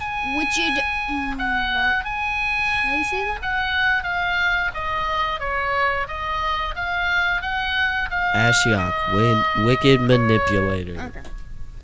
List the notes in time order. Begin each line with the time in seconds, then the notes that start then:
0.00 G#5
1.38 F#5
2.04 G#5
3.42 F#5
4.03 F5
4.73 D#5
5.39 C#5
6.07 D#5
6.75 F5
7.41 F#5
8.10 F5
8.77 D#5
10.10 C#5